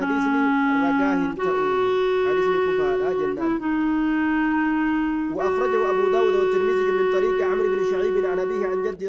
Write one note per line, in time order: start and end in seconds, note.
0.00 1.34 C#4
1.36 3.37 F#4
3.37 3.59 E4
3.59 5.36 D#4
5.36 8.94 F#4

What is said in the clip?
حديثني رقاه تأو حديثني كفار جنان وأخرجه أبو داود والترمذي من طريق عمرو بن شعيب عن أبيه عن جدي